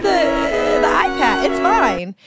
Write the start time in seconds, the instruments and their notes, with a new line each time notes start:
0.00 cello C#4, viola E4, violin A#4 E5
0.50 cello B3, viola D#4, violin G#4
0.98 cello A#3, viola C#4, violin F#4 F#5
1.48 violin E5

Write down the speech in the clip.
the the iPad. It's fine.